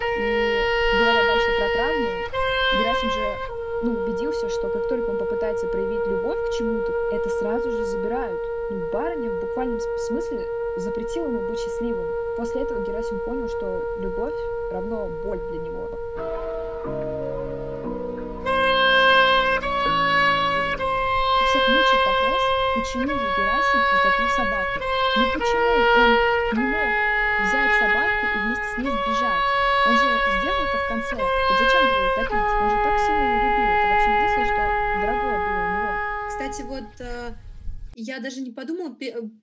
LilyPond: \new Staff \with { instrumentName = "oboe" } { \time 4/4 \tempo 4 = 52 ais'2 c''4 ais'4~ | ais'1~ | ais'1~ | ais'1 |
c''4 cis''4 c''2 | cis''4. c''8 ais'4 gis'4~ | gis'4 cis''2 c''4 | gis'1 | }